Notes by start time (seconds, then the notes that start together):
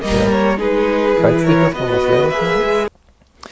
0.00 G3 A#3 A#4 D#5
0.30 C#5
0.57 G#3 D#4 G#4 B4
1.16 E3 E4
1.43 A#4 C#5
1.71 B3 F#4 B4 D#5
2.29 A#3 G#4 E5
2.62 G#3